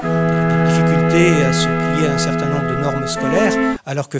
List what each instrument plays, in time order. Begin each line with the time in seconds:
0.00 double bass E3, viola B3, trumpet G#4, flute E5
3.15 double bass A3, viola C4, trumpet A4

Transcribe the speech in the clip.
a des difficultés à se plier à un certain nombre de normes scolaires, alors que